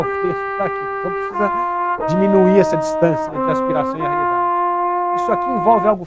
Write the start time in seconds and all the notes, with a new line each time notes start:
0.00 G4
1.32 F4
2.00 D#4
3.33 C4
3.98 F4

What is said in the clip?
o preço por aquilo. Então precisa diminuir essa distância entre a aspiração e a realidade. Isso aqui envolve algo